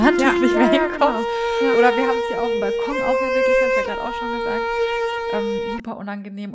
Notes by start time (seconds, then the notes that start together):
0.00 F4
0.97 A#4
2.91 C5
3.85 A#4